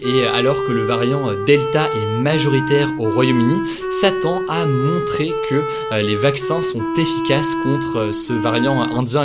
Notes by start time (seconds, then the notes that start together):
0.00 G4
1.51 A4
2.25 D#4
3.00 E4
3.77 F#4
4.50 G#4
5.25 A4
5.99 G#4
6.37 F#4
6.75 E4
8.24 D#4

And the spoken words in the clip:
et alors que le variant euh, Delta est majoritaire au Royaume-Uni, s'attend à montrer que les vaccins sont efficaces contre ce variant indien